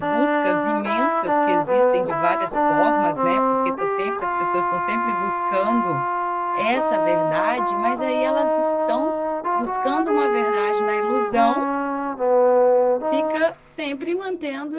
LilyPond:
\new Staff \with { instrumentName = "trombone" } { \time 4/4 \tempo 4 = 143 d'2 e'4 d'4 | b4 e'4 d'4. c'8~ | c'4 g'4 f'2~ | f'1 |
dis'2 f'4 dis'4~ | dis'2~ dis'8 f'8 fis'4 | gis'2. cis'4~ | cis'4 b2 dis'4 | }